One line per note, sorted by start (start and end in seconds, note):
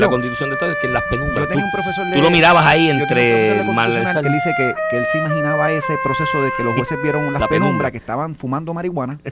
0.00 1.56 D5
1.56 4.21 G5
4.22 4.75 F5
4.75 5.28 D#5
5.28 5.81 D5
5.81 6.86 C5
6.86 7.39 B4
7.39 7.92 C5